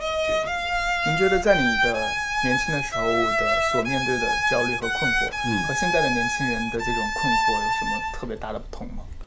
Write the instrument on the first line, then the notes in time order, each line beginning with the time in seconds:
violin
0.00 D#5
0.46 F5
1.46 G5
1.94 G#5
2.91 E5
3.84 G#5
4.82 F#5
5.31 G#5
6.79 A5